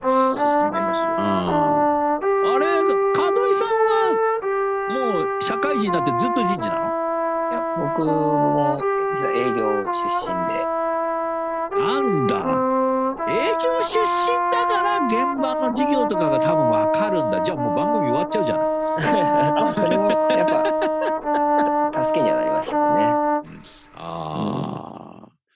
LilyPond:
\new Staff \with { instrumentName = "trombone" } { \time 4/4 \tempo 4 = 82 c'8 d'8 e'4 d'4 g'4~ | g'4 a'4 g'2 | f'4 e'2 d'4 | g'4. f'8 e'2 |
g'4 c'4 e'4 f'4~ | f'4 dis'8 d'8 dis'2 | d'4 dis'4 d'4 dis'4~ | dis'4 d'4 dis'4 d'4 | }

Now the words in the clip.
そうですね、現場市場う。ん。あれ、門井さんは、もう社会人になってずっと人事なの？いや、僕も実は営業出身で、なんだ。営業出身だから現場の事業とかが多分わかるんだ。じゃあもう番組終わっちゃうじゃない。まあ、それも、やっぱ、助けにはなりましたけどね。ああ。